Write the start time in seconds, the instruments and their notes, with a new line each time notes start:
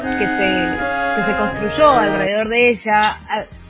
0.00 tuba C4, cello D#4, oboe G#4, clarinet F#5
0.77 tuba C#4, cello C#4, clarinet F5
1.18 cello C4
1.51 tuba C#3, cello A#3, clarinet D#5
1.88 tuba D#3, oboe G4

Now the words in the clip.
que, se, que se construyó alrededor de ella,